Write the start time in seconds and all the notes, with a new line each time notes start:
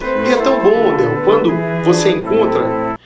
0.00 A3 C4 B4 C5
0.37 E4 A4
0.73 D3 F4 B4
1.11 B3
1.47 E3 E4 G#4
1.82 D4
2.21 A2 C4 E4 A4